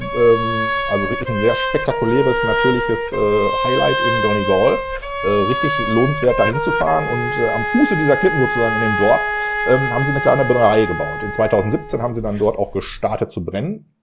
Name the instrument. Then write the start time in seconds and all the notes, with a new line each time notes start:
oboe
0.00 C#5
1.24 C5
1.88 A#4
3.11 C5
5.01 C#5
6.28 C5
6.52 A#4
6.85 G#4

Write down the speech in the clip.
Ähm, also wirklich ein sehr spektakuläres, natürliches äh, Highlight in Donegal. Äh, richtig lohnenswert, dahin zu fahren. Und äh, am Fuße dieser Klippen sozusagen in dem Dorf ähm, haben sie eine kleine Brennerei gebaut. In 2017 haben sie dann dort auch gestartet zu brennen.